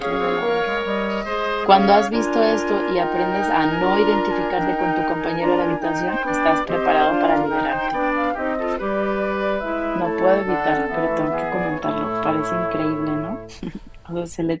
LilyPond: <<
  \new Staff \with { instrumentName = "flute" } { \time 4/4 \tempo 4 = 142 f''2 dis''2 | f''4 gis''2 g''4~ | g''8. gis''16 ais''4~ ais''16 gis''8 g''4~ g''16~ | g''16 gis''8 ais''8 gis''8 g''2 dis''16~ |
dis''8. f''4 g''4. f''8 dis''16~ | dis''8. d''2 e''4 cis''16~ | cis''8. fis''4 e''4. d''8 cis''16~ | cis''1 | }
  \new Staff \with { instrumentName = "oboe" } { \time 4/4 cis''2. c''4 | cis''4 ais'2.~ | ais'1~ | ais'2~ ais'16 c''8 d''4 c''16~ |
c''4~ c''16 ais'4 c''8 d''4 g'16~ | g'16 a'8 b'2. a'16~ | a'2~ a'8. gis'4~ gis'16 | e'1 | }
  \new Staff \with { instrumentName = "clarinet" } { \time 4/4 gis'4 ais'2 gis'4~ | gis'4 f'2. | dis'4 f'4.~ f'16 d'8 dis'8.~ | dis'8. f'4 dis'4 d'4 g'16~ |
g'8. f'4 dis'4 d'4 dis'16~ | dis'16 f'8 g'2 e'4~ e'16~ | e'8. d'8 cis'8 b8 a8 b4~ b16 | a1 | }
  \new Staff \with { instrumentName = "bassoon" } { \time 4/4 cis'8 c'8 ais8 gis8 g4 gis4 | cis'4 d'2 dis'4~ | dis'4 d'4.~ d'16 dis'4~ dis'16~ | dis'8. d'4 dis'4 b4 c'16~ |
c'8. d'4 dis'4 b4 c'16~ | c'8. g2 gis4 a16~ | a8. d4 e2~ e16 | a,1 | }
>>